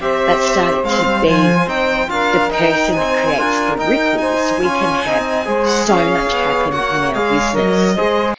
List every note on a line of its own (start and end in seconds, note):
0.00 0.83 C4
0.00 0.84 G4
0.00 2.10 C5
0.00 0.84 E5
0.83 1.04 G#3
0.83 1.27 C4
0.83 1.26 F5
1.05 1.26 G3
1.27 1.66 F3
1.27 1.68 F4
1.27 1.69 G#5
1.66 2.08 C4
1.66 2.08 D#4
1.66 2.09 G5
2.08 2.51 D4
2.08 2.49 F4
2.08 2.94 A#4
2.08 2.51 F5
2.49 3.33 D#4
2.49 2.93 D#4
2.49 2.91 G5
2.91 3.37 C4
2.91 3.35 C5
2.91 3.75 G#5
3.35 3.78 D4
3.35 3.78 F4
3.35 4.19 A#4
3.78 4.62 D#4
3.78 4.61 D#4
3.78 4.17 G5
4.17 4.62 C5
4.17 5.64 G#5
4.61 5.03 C#4
4.61 5.05 F4
4.61 5.04 C#5
5.04 5.46 C4
5.04 5.45 D#4
5.04 5.45 D#5
5.45 5.87 G#3
5.45 6.71 G#4
5.45 5.87 C5
5.65 5.86 F#5
5.87 6.29 C#4
5.87 7.94 C#5
5.87 6.71 F5
6.29 6.71 B3
6.71 7.14 A#3
6.71 7.13 F#4
6.71 7.13 F#5
7.14 7.55 G#3
7.14 7.53 G#4
7.14 7.56 F5
7.53 7.97 F#3
7.53 7.95 A#4
7.53 8.34 D#5
7.94 8.34 G#3
7.94 8.34 G#4
7.94 8.34 C5